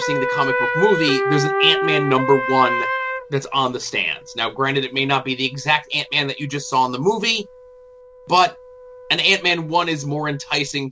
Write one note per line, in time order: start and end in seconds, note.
0.00 1.07 B4
1.07 2.14 G4
2.16 3.19 C5
3.19 10.69 B4